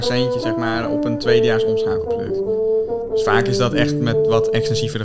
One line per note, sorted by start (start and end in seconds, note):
0.01 0.41 B3
0.41 0.82 E4
0.82 1.23 D4
1.24 2.05 A3
2.05 2.26 A#3
2.27 2.45 G3
2.45 2.86 A3
2.88 3.08 A#3
3.09 3.27 A3
3.27 3.68 G3
3.70 4.10 D3
4.10 4.92 A3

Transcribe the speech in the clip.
centje zeg maar, op een tweedejaars omschakelproduct. Dus vaak is dat echt met wat extensievere